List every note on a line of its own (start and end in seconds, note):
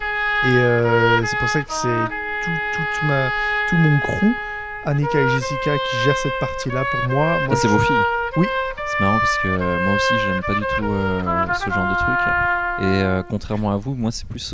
0.00 0.82 G#4
0.84 1.22 A#4
1.22 1.63 G#4
1.68 2.09 D#4
2.09 5.01 G#4
5.02 5.41 A#4
5.41 6.66 C5
6.68 7.08 C#5
7.08 7.49 C5
7.49 8.31 A#4
8.31 8.73 C5
8.77 9.59 D5
9.59 10.42 C5
10.42 10.61 D5
10.61 10.81 C5
10.81 11.23 A#4
11.25 11.46 E4
11.47 11.57 F4
11.59 11.69 G4
11.69 13.35 F4